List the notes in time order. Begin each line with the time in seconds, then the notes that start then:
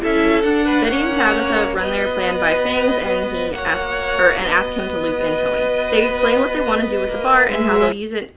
0.00 C#4 E4 A4 E5
0.42 D4 F#5
0.65 B4
0.89 A#3 C#4 C#5
1.76 B3 F#4 B4 D#5
3.51 A#3 C#5 F#5
4.42 B3 B4 D#5
7.08 A#3
7.48 G#3 G#4 E5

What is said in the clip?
Mm-hmm. Betty and Tabitha run their plan by Fangs, and he asks or and ask him to loop in Toni. They explain what they want to do with the bar and how they'll use it